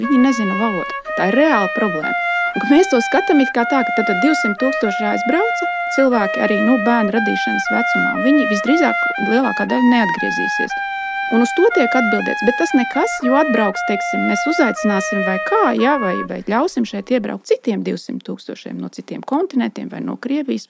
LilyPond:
\new Staff \with { instrumentName = "trumpet" } { \time 4/4 \tempo 4 = 118 cis''2 dis''2 | f''4 g''2 f''4~ | f''4 dis''8 f''2~ f''8 | dis''2 g''4 f''4 |
dis''4 f''4 g''8 gis''8 ais''4 | gis''4 g''2 f''4 | gis''4 g''8 f''8 dis''4 f''4~ | f''4 dis''2 cis''4 | }